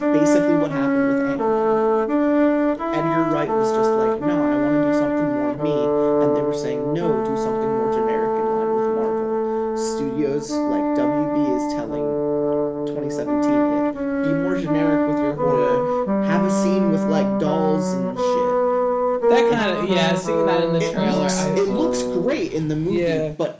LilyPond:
\new Staff \with { instrumentName = "bassoon" } { \time 4/4 \tempo 4 = 86 d'4 cis'4 a4 d'4 | e'4 a4 d'2 | d2 a2~ | a2. d'4~ |
d'4 d2 d'4 | cis'4 d'4 b4 g4~ | g4 fis4 b4. ais8 | gis8 fis8 e4 fis4 b,4 | }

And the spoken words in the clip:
basically what happened with Ant Man. Edgar Wright was just like, nah, I want to do something more me. And they were saying, no, do something more generic in line with Marvel. Studios like WB is telling 2017 it, be more generic with your horror. Yeah. Have a scene with like dolls and shit. That kind of yeah. Seeing that in the It trailer, looks, I, it looks great in the movie, Yeah. but